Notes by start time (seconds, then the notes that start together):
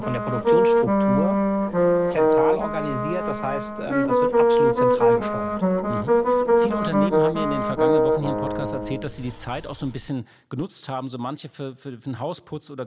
0.00 G#3
0.44 A#3
0.85 G3
1.72 F3
2.14 D#3
2.58 G#3
3.89 C#4
4.07 B3
4.31 A#3
4.74 B3
4.99 A#3
5.19 G#3
5.60 F#3
5.81 G#3
6.06 A#3
6.23 B3
6.46 A#3
6.69 G#3
6.91 G3
7.10 D#3
7.34 G#3
7.76 D#3
8.21 G#2